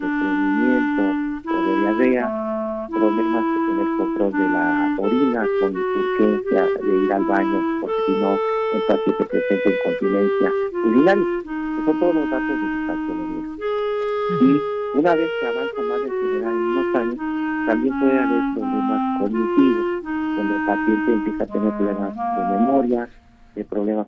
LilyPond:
\new Staff \with { instrumentName = "clarinet" } { \time 4/4 \tempo 4 = 84 d'2 e'4 a4 | e'2 d'4 a'8 g'8 | fis'4 g'8 fis'8 e'4 a'4~ | a'4 b'4 g'4 f'4 |
dis'2. gis'4~ | gis'4 ais'4 gis'8 fis'8 f'4 | dis'4 cis'4 c'4 f'4 | dis'2 gis4 ais4 | }